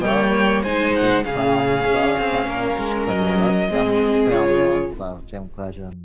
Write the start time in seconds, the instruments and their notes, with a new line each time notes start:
0.00 cello G3, viola A#3, violin C#5 G5
0.62 cello G#3, viola D#4, violin C5 G#5
0.95 violin F#5
1.23 cello C#3, viola C#4, violin G#4 F5
1.84 cello C#4
2.18 cello C4
2.46 cello A#3, violin A#4
2.77 cello G#3
3.08 cello F#3, violin D#5
3.68 cello G#3, viola C4, violin G#4
4.29 cello C#3, viola F4, violin C#5